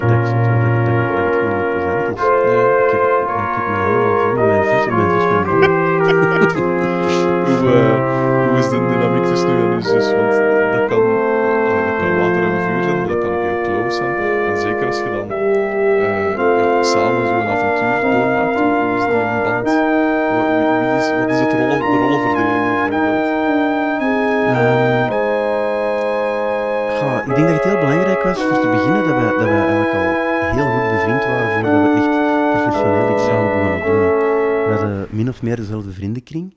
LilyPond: <<
  \new Staff \with { instrumentName = "trumpet" } { \time 4/4 \tempo 4 = 55 ais'2 c''4 cis''4 | dis''8 cis''8 c''8 ais'8 gis'4 g'4 | gis'4 ais'4 c''2 | d''2 e''4 f''4~ |
f''2 g''4. gis''8 | ais''8 gis''8 g''4 gis''8 g''8 gis''4~ | gis''4 e''4 fis''4 gis''4 | a''8 gis''8 fis''4 e''2 | }
  \new Staff \with { instrumentName = "horn" } { \time 4/4 f'2 c''4 ais'4~ | ais'8 gis'8 g'4 f'4 e'4 | f'4 dis'4 c'4 f'4~ | f'2 g'4 f'4 |
ais'1~ | ais'2 gis'8 ais'8 c''4~ | c''4 cis''4 b'2 | a'2 b'4 a'4 | }
  \new Staff \with { instrumentName = "trombone" } { \time 4/4 cis'2 f'2 | dis'8 f'8 g'4 c'2~ | c'4 ais4 a2 | ais2. c'4 |
d'8 dis'8 f'8 d'8 dis'2 | f'4 dis'2.~ | dis'4 gis'4 fis'4 e'4~ | e'4 d'2 cis'4 | }
  \new Staff \with { instrumentName = "tuba" } { \time 4/4 ais,4 ais4 a4 ais8 gis8 | g8 f8 e4 f4 c4 | f4 g4 a4 f4 | ais4 gis4 g4 a4 |
ais8 c'8 d'8 ais8 dis'2 | d'4 dis'8 d'8 c'8 ais8 gis4~ | gis4 cis'4 dis'4 e'4 | cis'4 d'4 gis4 a4 | }
>>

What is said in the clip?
ik dat ik zot word, dat, ik- dat, ik- dat het gewoon niet meer plezant is. Ja. Ik heb, eh, ik heb mijn handen al vol met mijn zus en mijn zus met mij. Hoe, eh, hoe is de dynamiek tussen nu en uw zus? Want dat kan, allee, dat kan water en vuur zijn, maar dat kan ook heel close zijn. En zeker als je dan eh, ja, samen zo'n avontuur doormaakt, hoe, hoe is die een band? Wa- Wie, wie is, wat is het rollen, de rollenverdeling bijvoorbeeld? Goh, ik denk dat het heel belangrijk was voor te beginnen dat wij, dat wij eigenlijk al heel goed bevriend waren voordat we echt professioneel iets Ja. samen begonnen doen. We hadden min of meer dezelfde vriendenkring.